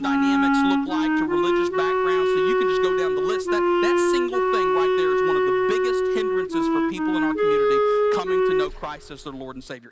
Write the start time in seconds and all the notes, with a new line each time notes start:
0.00 C#4
0.86 D#4
1.26 F4
1.70 F#4
3.44 F4
4.30 F#4
6.48 E4
6.93 D#4
7.35 G#4
8.23 F#4